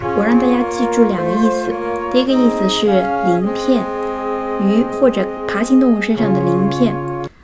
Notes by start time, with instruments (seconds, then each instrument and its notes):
0.00 double bass C#4, saxophone F4, horn G#4, flute C#5
0.30 double bass C4
0.58 double bass A#3, horn A#4
1.15 double bass A3, horn C5, flute C5
1.70 double bass A#3, horn A#4, flute C#5
2.26 double bass C4, saxophone D#4, horn G#4, flute D#5
2.83 saxophone C#4, double bass C#4, flute F5
3.39 double bass G#3, saxophone C4, flute D#5
6.14 double bass C#3, saxophone F4, flute C#5